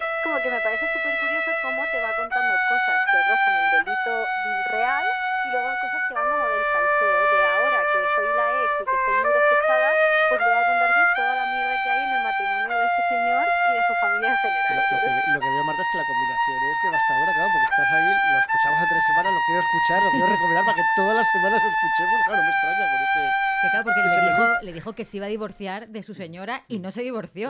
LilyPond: \new Staff \with { instrumentName = "trumpet" } { \time 4/4 \tempo 4 = 78 e''2. fis''4 | g''4 fis''2. | d''2.~ d''8 c''8 | d''8 dis''4 f''4 g''4.~ |
g''8 f''2 g''4. | ais''2 a''4 g''4 | a''4 ais''2 a''4~ | a''4 g''2 f''4 | }